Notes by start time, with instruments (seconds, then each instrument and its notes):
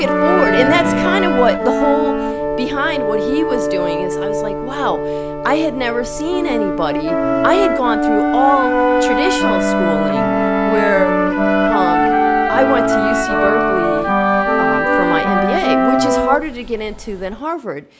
0.00 bassoon F#3, clarinet D4, oboe A4, flute D5
0.43 flute E5
0.80 bassoon G3, oboe B4
1.58 bassoon A3, clarinet C#4, oboe A4
1.94 flute D5
2.35 bassoon D3, clarinet F#4
6.29 bassoon D4
7.02 bassoon C#4, clarinet E4, flute E5
7.80 clarinet D4, bassoon D4, flute F#5
8.59 bassoon B3, oboe B4
9.39 bassoon G3, flute E5
10.14 clarinet C#4, oboe A4
10.93 bassoon F#3, clarinet D4, flute D5
11.31 bassoon G3, oboe B4, flute E5
11.70 bassoon A3, oboe A4, flute F#5
12.10 oboe G4
12.48 bassoon A2, clarinet C#4, flute E5
12.88 oboe F#4
13.26 bassoon D3, clarinet A3, flute D5
14.02 bassoon G3, clarinet B3, oboe G4
14.45 bassoon A3, clarinet C4
14.81 bassoon B3, clarinet D4
15.21 bassoon G3, clarinet B3
15.60 bassoon C4, clarinet C4, flute E5
16.00 bassoon B3